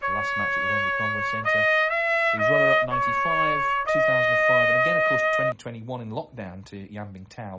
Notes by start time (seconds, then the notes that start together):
0.01 C#5
1.44 D#5
1.89 E5
2.38 D#5
2.90 C#5
3.86 D#5